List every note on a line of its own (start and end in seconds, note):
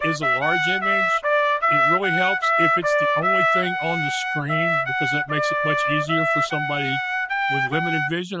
0.00 0.20 D5
0.21 0.41 E5
0.41 0.81 F#5
0.81 1.21 E5
1.23 1.61 D5
1.61 2.01 E5
2.02 2.41 F#5
2.41 2.81 E5
2.82 3.22 D5
3.22 3.62 E5
3.63 4.44 F#5
4.48 4.85 E5
4.85 5.26 F#5
5.28 6.07 D5
6.07 6.48 E5
6.50 7.29 F#5
7.29 7.70 G5
7.71 8.12 F#5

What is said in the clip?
is a large image. It really helps if it's the only thing on the screen because that makes it much easier for somebody with limited vision